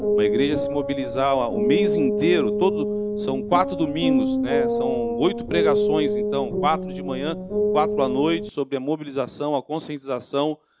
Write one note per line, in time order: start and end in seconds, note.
0.00 0.50 G#3
0.52 1.51 C#4
1.51 3.51 G#3
3.51 4.00 C#4
4.00 4.48 C4
4.48 5.48 A#3
5.50 6.50 G#3
6.51 7.49 F#3
7.49 8.49 G#3